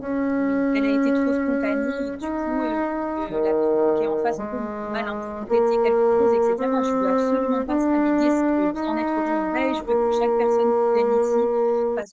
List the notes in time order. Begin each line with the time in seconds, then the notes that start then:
0.00 C#4
2.21 D#4
3.29 D#3
4.37 G#3
5.48 A#3
6.57 C4
7.67 D4
8.74 D#4
9.86 A#3